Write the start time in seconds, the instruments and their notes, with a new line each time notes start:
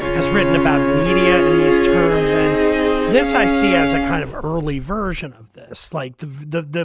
0.00 cello C#3, viola C#4, violin F4 C#5
1.03 cello C#4, viola F4, violin G#4
2.10 cello C4, viola D#4, violin D#5
3.15 viola C#4, cello C#4, violin F5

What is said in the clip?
has written about media in these terms and this I see as a kind of early version of this like the the the,